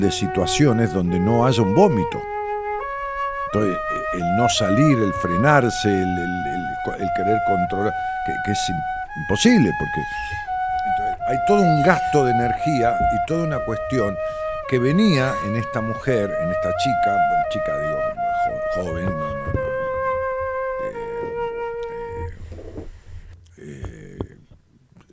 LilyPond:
\new Staff \with { instrumentName = "flute" } { \time 4/4 \tempo 4 = 86 fis'4. gis'8 ais'4 gis'4 | cis''4 dis''4 f''8 dis''8 cis''4 | fis''2 f''4 fis''4~ | fis''4 gis''2 fis''4 |
f''4 fis''4 f''4 dis''4~ | dis''4 cis''2 dis''4 | f''4 dis''4 f''8 dis''8 cis''4 | c''2 ais'2 | }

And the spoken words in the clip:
de situaciones donde no haya un vómito. Entonces, el no salir, el frenarse, el, querer controlar, que, es porque hay todo un gasto de energía y toda una cuestión que venía en esta mujer, en esta chica, bueno, chica digo, joven, no, no, no, eh, eh, eh,